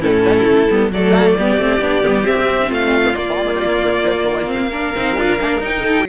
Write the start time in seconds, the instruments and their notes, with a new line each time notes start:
0.00 cello A2, viola C#4, violin E4 A4
0.45 cello A3
0.70 cello G3, viola B3
0.90 cello F#3, viola A3, violin A4 D5
1.37 cello G3, viola B3, violin G4
1.57 cello A3, viola C4
1.80 cello B3, viola D4
2.03 cello G3, viola B3
2.24 viola C4, cello C4, violin E5
2.67 cello A3, violin F4
2.73 violin F5
3.15 cello A#3, viola A#3, violin D5
4.46 viola C4, violin F5
4.69 viola D4, violin A#4
4.95 cello C4, viola D#4
5.17 cello D4, viola F4
5.40 cello A#3, viola D4
5.59 cello D#4, viola D#4, violin G5
5.81 violin A4